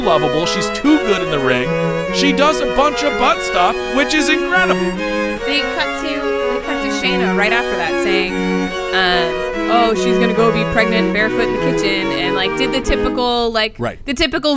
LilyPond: <<
  \new Staff \with { instrumentName = "violin" } { \time 4/4 \tempo 4 = 145 dis''4 e''4 fis''8 e''8 dis''4 | cis''2 dis''4 f''4 | fis''4 gis''2 ais''4 | gis''4 fis''4 f''8 dis''8 cis''4 |
fis''2 gis''2 | fis''2 dis''4 e''4 | dis''4 cis''2 b'4~ | b'4 cis''8 b'8 ais'4 gis'4 | }
  \new Staff \with { instrumentName = "violin" } { \time 4/4 b'2 cis''4. b'8~ | b'4 ais'4 b'2 | cis''4 dis''4 cis''2 | c''4 cis''2 gis'4 |
cis''4 b'8 ais'8 dis''4 cis''8 gis'8 | ais'4 cis''4 b'4. ais'8 | b'2 ais'4 fis'4 | gis'4 ais'8 gis'8 g'4 dis'4 | }
  \new Staff \with { instrumentName = "viola" } { \time 4/4 fis'4 gis'4 fis'4. gis'16 fis'16 | gis'4 fis'2 gis'4 | fis'2 f'4 fis'8 f'8 | dis'4 ais'4 gis'2 |
cis'4 fis'2 f'4 | cis'4 fis'2 e'4 | fis'4 gis'4 fis'8 e'8 dis'4 | e'2 ais8 b16 cis'16 b4 | }
  \new Staff \with { instrumentName = "cello" } { \time 4/4 b4 gis4 ais4 b4 | e4 fis4 b4 ais8 gis8 | ais4 b4 cis'4 fis4 | gis4 ais8 c'8 cis'4. b8 |
ais8 gis8 fis4 b4 cis'4 | fis4 ais4 b8 ais8 gis4 | fis4 e4 fis4 b,4 | e8 dis8 cis4 dis4 gis,4 | }
>>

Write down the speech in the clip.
lovable. She's too good in the ring. She does a bunch of butt stuff, which is incredible. They cut to they cut to Shayna right after that saying, um, oh, she's gonna go be pregnant and barefoot in the kitchen and like did the typical like Right. the typical